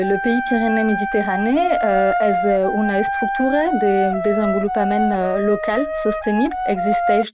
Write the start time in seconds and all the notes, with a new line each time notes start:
0.00 G5
1.54 F5
2.61 G5
3.63 F#5
4.12 E5
4.65 F#5
5.19 D#5
6.21 G#5
6.48 F#5
6.74 F5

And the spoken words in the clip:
le Pays Pyrénées-Méditerranée uh, és una estructura de desenvolupament local sostenible. Existeix